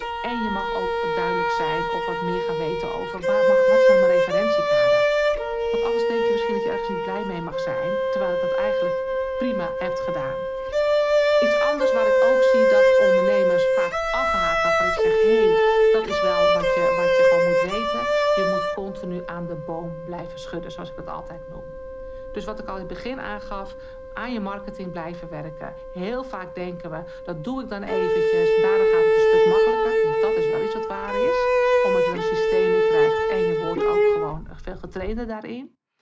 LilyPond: \new Staff \with { instrumentName = "violin" } { \time 4/4 \tempo 4 = 56 ais'2. c''4 | d''4 ais'2 c''4~ | c''2 d''4 c''4~ | c''4 e''4 a'4 d''8 c''8~ |
c''8 d''4 c''2~ c''8~ | c''1~ | c''2 a'2~ | a'4 b'4 a'4. gis'8 | }